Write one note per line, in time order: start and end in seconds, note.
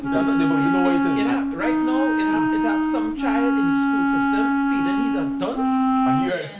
0.00 1.57 C#4
1.57 3.15 D#4
3.15 5.52 C#4
5.52 6.30 C4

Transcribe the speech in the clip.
to They do. they probably don't know what it is. It have, right now, it have it have some child in his school system feeling he's a dunce And here it's Yeah.